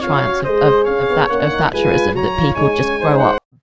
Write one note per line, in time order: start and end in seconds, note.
0.00 0.46 C#4
0.00 0.23 F4
0.00 0.42 C#5
0.00 0.43 F5
0.24 0.45 F#4
0.43 0.87 G#3
0.43 1.30 G#4
0.43 0.83 C5
0.43 0.85 D#5
0.83 1.08 C#4
0.83 1.68 C#5
0.83 1.27 F5
1.09 1.28 B3
1.28 1.71 A#3
1.28 1.49 C#4
1.28 1.71 F#5
1.49 1.70 D#4
1.71 2.13 G#3
1.71 2.14 F4
1.71 2.14 B4
1.71 2.15 G#5
2.13 2.55 F#3
2.13 2.35 F#4
2.13 2.99 C#5
2.13 2.54 A#5
2.35 2.54 F4
2.54 3.38 G#3
2.54 2.76 D#4
2.54 3.18 G#5
2.78 2.98 C#4
2.98 3.38 D#4
2.98 3.38 C5
3.19 3.38 F#5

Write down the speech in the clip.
triumphs of of of that of thatcherism that people just grow up